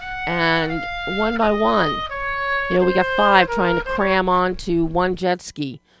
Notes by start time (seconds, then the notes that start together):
0.00 F#5
0.68 F5
1.40 D#5
2.09 C#5
2.79 C5
3.48 A#4
3.85 C5
3.99 C#5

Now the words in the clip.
And one by one, you know, we got five trying to cram onto one jet ski.